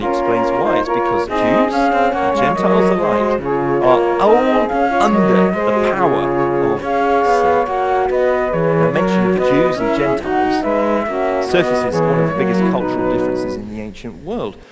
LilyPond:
<<
  \new Staff \with { instrumentName = "flute" } { \time 4/4 \tempo 4 = 141 ais'4. c''8 cis''4 dis''4 | f''4 fis''8 f''8 dis''2 | cis''2 dis''4 f''4 | dis''2 cis''2 |
f''2 fis''4 dis''4 | cis''2 dis''4 e''4 | fis''4 e''2 dis''4 | cis''2 b'2 | }
  \new Staff \with { instrumentName = "saxophone" } { \time 4/4 f'2 ais'4 gis'4~ | gis'4 cis''2 c''4 | gis'4 ais'4. gis'4 cis''8~ | cis''4 c''4 gis'2 |
cis''2. b'4~ | b'4 ais'4 b'4 ais'8 gis'8 | fis'4 b'4 fis'2 | gis'4 fis'8 e'8 dis'2 | }
  \new Staff \with { instrumentName = "horn" } { \time 4/4 cis'4. dis'8 f'4 dis'4 | cis'2 ais'4 gis'8 fis'8 | f'2 dis'4 cis'8 f'8 | ais'4 gis'8 fis'8 f'2 |
gis'2 fis'2 | gis'4 fis'2 e'4 | dis'2 cis'4 b4~ | b4 ais4 fis2 | }
  \new Staff \with { instrumentName = "cello" } { \time 4/4 ais2. c'4 | cis'8 c'8 ais8 gis8 fis4 gis4 | cis4 ais4 c'4 cis'4 | fis4 gis4 cis2 |
cis'4 b4 ais4 b4 | e4 fis4 b4 cis'4 | dis'4 gis4 ais4 b4 | e4 fis4 b,2 | }
>>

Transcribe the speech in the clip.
he explains why. It's because Jews and Gentiles alike are all under the power of sin. Now, mention of Jews and Gentiles surfaces one of the biggest cultural differences in the ancient world.